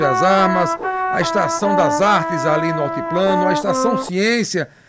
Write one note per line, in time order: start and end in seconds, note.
0.00 0.38 F#4
0.38 0.79 E4
0.83 1.21 F#4
1.21 1.62 E4
1.63 2.03 D4
2.03 3.25 E4
3.27 3.64 D4
3.64 4.05 C4